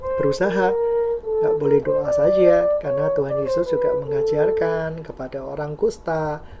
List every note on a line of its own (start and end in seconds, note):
0.00 0.40 C5
0.41 1.22 A#4
1.23 1.62 A4
1.62 1.82 A#4
1.85 2.04 C5
2.04 2.83 D5
2.83 3.23 C#5
3.28 3.45 D5
3.45 3.66 C5
3.66 4.05 B4
4.05 4.85 A4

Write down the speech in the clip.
berusaha. Nggak boleh doa saja, karena Tuhan Yesus juga mengajarkan kepada orang kusta,